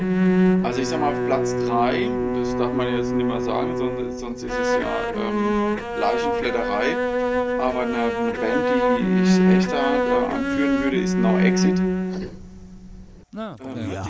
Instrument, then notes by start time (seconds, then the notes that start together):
cello
0.00 F#3
0.62 B2
4.48 B3
4.83 A#3
5.13 G#3
5.78 A#3
6.44 B3
7.70 A#3
8.36 B3
9.00 F#3
9.65 B3
10.31 C#4
10.92 F#3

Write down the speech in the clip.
Also ich sag mal auf Platz 3, das darf man jetzt nicht mehr sagen, sonst, sonst ist es ja ähm, Leichenflatterei. Aber eine, eine Band, die ich echt da äh, anführen würde, ist No Exit. na, Ähm, ja.